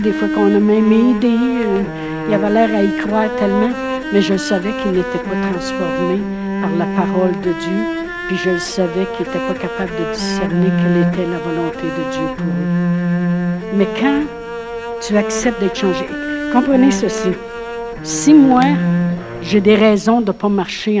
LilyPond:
\new Staff \with { instrumentName = "cello" } { \time 4/4 \tempo 4 = 97 dis'4 gis4 ais4 dis4 | dis'4 b4 c'8 dis'8 d'8 c'8 | b8 g8 c'4 g2 | e'4 f'4 ais4 c'8 ais8 |
a8 g8 f4 ais4 c'4 | f2 a4 ais4~ | ais8 a8 ais8 c'8 d'4 g8 a8 | ais4 dis4 f4 ais,4 | }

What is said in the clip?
des fois qu'on a même aidé. il avait l'air à y croire tellement, mais je savais qu'il n'était pas transformé par la parole de Dieu, puis je le savais qu'ils n'étaient pas capables de discerner quelle était la volonté de Dieu pour eux. Mais quand tu acceptes d'être changé, comprenez ceci. Si moi, j'ai des raisons de ne pas marcher